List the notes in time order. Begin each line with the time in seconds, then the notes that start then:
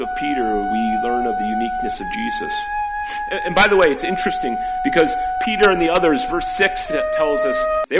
0.00 F#5
1.97 G#5
3.94 F#5
6.86 D#5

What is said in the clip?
of Peter, we learn of the uniqueness of Jesus. And by the way, it's interesting because Peter and the others, verse 6 tells us they